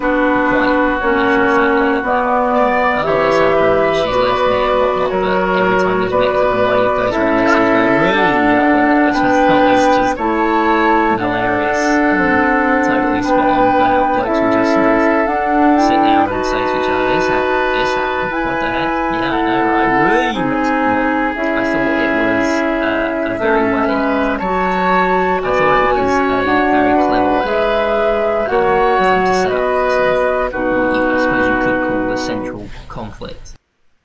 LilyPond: <<
  \new Staff \with { instrumentName = "flute" } { \time 4/4 \tempo 4 = 59 b'4 cis''4 d''4 e''4 | d''4 cis''4 d''4 e''4 | fis''4 g''4 a''4 fis''4~ | fis''4 g''4 e''4 fis''8 g''8 |
a''2 gis''4 fis''4 | gis''4 e''2. | a''4 gis''4 fis''4 e''4 | fis''4 dis''4 b'2 | }
  \new Staff \with { instrumentName = "oboe" } { \time 4/4 fis'2~ fis'8 d''8 cis''8 b'8~ | b'4 ais'4 b'4 a'4~ | a'4 b'4 cis''4 a'4~ | a'4 b'4 a'2 |
b'2. a'4 | gis'2. a'8 b'8 | cis''4 d''8 cis''4 b'4. | cis''4 b'4 fis'2 | }
  \new Staff \with { instrumentName = "clarinet" } { \time 4/4 d'4 cis'4 b4 g'4 | fis'2. e'4 | d'2 e'4 d'4~ | d'2 e'4 d'8 e'8 |
fis'2 e'2 | dis'4 e'2 cis'4 | fis'2. gis'4 | fis'2 dis'2 | }
  \new Staff \with { instrumentName = "bassoon" } { \time 4/4 b4 ais4 b4 e4 | b4 fis4 b4 cis'4 | d'4 b4 a4 d'4 | c'4 b4 cis'4 d'4 |
dis'2 e'2 | c'4 cis'2 a8 gis8 | fis4 b8 cis'8 d'4 gis4 | ais8 fis8 b4 b,2 | }
>>